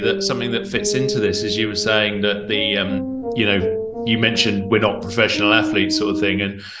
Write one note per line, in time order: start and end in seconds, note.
0.00 0.71 G3
0.75 2.52 G#3
2.52 2.87 C#4
2.87 3.22 C4
3.22 3.58 A#3
3.58 3.93 A3
3.93 5.33 A#3
5.33 6.40 D#4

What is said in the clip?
that something that fits into this is you were saying that the um, you know you mentioned we're not professional athletes sort of thing and